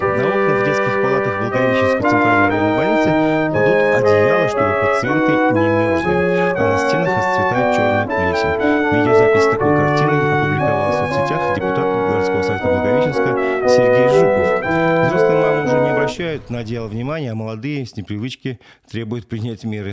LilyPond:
<<
  \new Staff \with { instrumentName = "trumpet" } { \time 4/4 \tempo 4 = 119 d''2. dis''4 | f''4 g''2 gis''4 | dis''4 e''4 fis''4 gis''4~ | gis''4 fis''4 a''4 g''4 |
a''8 g''8 fis''4 e''4 d''4 | fis''4 gis''2 fis''4~ | fis''2~ fis''8 e''8 dis''4 | e''4 g''4 fis''2 | }
  \new Staff \with { instrumentName = "horn" } { \time 4/4 b'2. c''4 | ais'2. c''4~ | c''4 cis''4 b'2 | cis''2. d''4 |
a'1~ | a'4 d''4 cis''8 b'8 ais'4~ | ais'4 b'4 fis'2 | g'8 a'8 b'4 c''4 b'8 a'8 | }
  \new Staff \with { instrumentName = "trombone" } { \time 4/4 g'1 | f'4 dis'2. | gis'2 fis'4 e'4 | gis'4 cis'4 fis'2 |
e'4. d'4 cis'8 fis'4~ | fis'2 f'4 cis'4~ | cis'4 dis'4 cis'4 b4~ | b4 e'2 dis'4 | }
  \new Staff \with { instrumentName = "tuba" } { \time 4/4 g2. c'4 | d'4 dis'4 dis4 gis4~ | gis4 cis'4 dis'4 e'4 | f4 ais4 fis4 b4 |
cis'4 d'4 a4 d4~ | d4 cis'8 b8 cis'4 fis4~ | fis4 b4 ais4 b4 | g8 fis8 e4 a4 b4 | }
>>